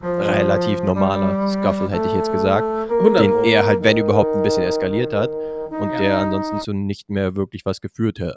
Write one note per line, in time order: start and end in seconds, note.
0.02 0.94 F3
0.94 1.89 G3
1.91 2.87 A3
2.88 3.79 A#3
3.79 5.70 D#3
5.70 6.65 D#4